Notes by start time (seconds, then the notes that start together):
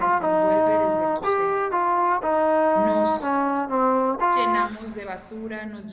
0.00 F4
0.21 D#4
1.23 G4
1.71 F4
2.22 D#4
3.21 C#4
3.68 C4
4.20 F4